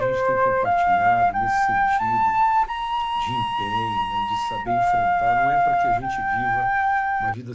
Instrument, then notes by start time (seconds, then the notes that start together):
flute
0.00 C5
0.64 F5
1.33 G5
1.98 A5
2.67 A#5
4.65 F5
6.01 G5